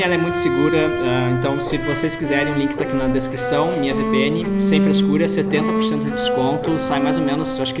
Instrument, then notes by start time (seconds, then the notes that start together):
double bass
0.00 F4
1.71 E4
2.23 D4
2.81 C4
3.36 B3
3.89 A3
4.43 G3
5.55 A3
6.09 B3
6.68 C4